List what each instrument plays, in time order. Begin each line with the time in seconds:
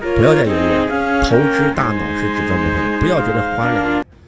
0.00 cello A#3, viola F4, trumpet A#4, clarinet C#5
0.45 cello C4, viola D#4, trumpet G#4, clarinet D#5
0.88 viola C#4, cello C#4, clarinet F5
1.30 cello A#3, trumpet A#4, clarinet G5
1.75 cello G#3, viola D#4, trumpet C5, clarinet G#5
3.15 clarinet F5
3.60 cello A#3, viola D4, trumpet A#4
3.84 trumpet F4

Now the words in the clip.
不要再犹豫了，投资大脑是只赚不赔的。不要觉得花了两万，